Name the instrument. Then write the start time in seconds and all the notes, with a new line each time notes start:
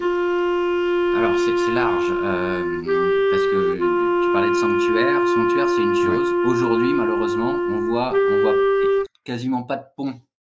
clarinet
0.00 F4
2.85 G4
3.77 F4
8.10 G4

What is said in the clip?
Alors c'est large euh, parce que tu parlais de sanctuaire. Sanctuaire c'est une chose. Aujourd'hui malheureusement on voit on voit quasiment pas de pont